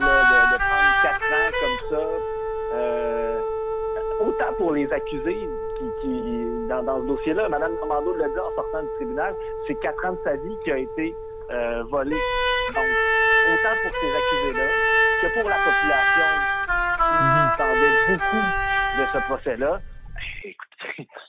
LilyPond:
\new Staff \with { instrumentName = "oboe" } { \time 4/4 \tempo 4 = 99 fis'4 g'4 a'8 b'8 a'4~ | a'1~ | a'1~ | a'1~ |
a'1 | b'4 a'2 b'4 | a'4. g'2 f'8 | e'4 a'4 g'2 | }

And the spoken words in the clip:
là, de, prendre quatre ans comme ça. Euh, autant pour les accusés qui, qui dans, dans ce dossier-là, Mme Normando l'a dit en sortant du tribunal, c'est quatre ans de sa vie qui a été euh, volé. Donc, autant pour ces accusés-là que pour la population qui mhm. attendait beaucoup de ce procès-là. Écoutez,